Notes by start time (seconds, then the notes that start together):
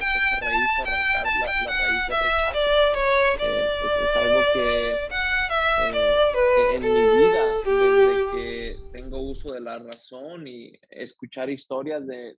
0.00 G5
0.41 A5
0.84 G5
1.24 A5
1.46 G5
1.67 F#5
2.10 E5
2.53 D5
2.94 C#5
3.38 D5
5.10 F#5
5.49 E5
5.92 D5
6.34 B4
6.82 A4
7.63 G4